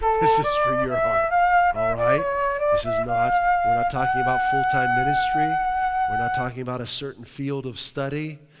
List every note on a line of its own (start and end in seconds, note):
0.01 0.43 A4
0.43 0.86 D5
0.89 1.30 E5
1.30 1.74 F5
1.75 1.96 E5
1.97 2.16 D5
2.16 2.59 C#5
2.59 2.81 D5
2.84 3.06 E5
3.07 3.92 F5
3.92 6.52 F#5